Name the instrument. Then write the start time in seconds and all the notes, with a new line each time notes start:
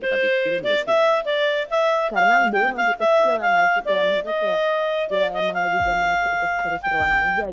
clarinet
0.02 C5
0.64 D5
0.86 E5
1.25 D5
1.70 E5
2.14 F5
2.52 G5
2.76 F5
2.99 E5
3.40 F5
3.85 D5
4.24 D#5
5.09 D5
5.33 D#5
5.53 F5
6.81 G5